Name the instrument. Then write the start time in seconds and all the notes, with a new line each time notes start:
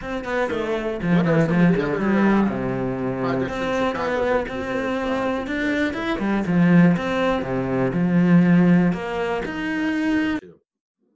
cello
0.01 C4
0.24 B3
0.50 A3
1.01 F3
1.24 E3
1.49 F3
1.76 D3
1.98 G3
2.49 C3
3.48 C4
3.95 B3
4.48 C4
5.47 D4
5.93 E4
6.18 G3
6.46 F3
6.96 C4
7.42 C3
7.93 F3
8.92 A#3
9.45 D#4